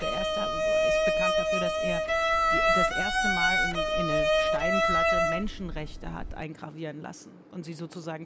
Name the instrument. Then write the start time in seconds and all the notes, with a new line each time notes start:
violin
0.00 D#5
2.08 E5
2.90 F#5
3.74 D#5
4.59 E5